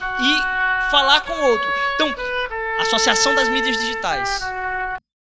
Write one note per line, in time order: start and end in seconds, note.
0.00 1.24 F#4
1.25 2.17 C#5
2.17 2.48 B4
2.49 4.06 A4
4.08 4.39 G4
4.39 4.98 F#4